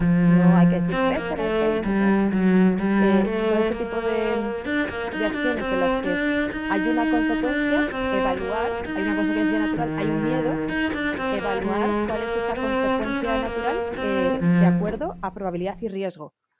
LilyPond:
\new Staff \with { instrumentName = "cello" } { \time 4/4 \tempo 4 = 129 f2 c'8 ais8 a4 | g4 fis4 g4 a4 | ais2 d'8 ais8 dis'8 d'8 | c'4 d'4 dis'2 |
d'4 c'4 ais4 dis'4~ | dis'4 dis2 dis'8 d'8 | c'8 ais8 gis4 ais4 c'4 | cis'8 c'8 ais4 c'4 f4 | }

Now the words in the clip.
No hay que decir, peste, la te he dicho que-". Eh, todo este tipo de, de acciones en las que hay una consecuencia, evaluar, hay una consecuencia natural, hay un miedo, evaluar cuál es esa consecuencia natural eh, de acuerdo a probabilidad y riesgo.